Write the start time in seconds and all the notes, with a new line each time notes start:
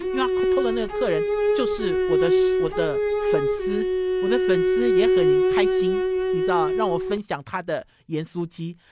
0.00 F#4
0.90 G#4
1.79 F#4
2.71 G#4
3.59 F#4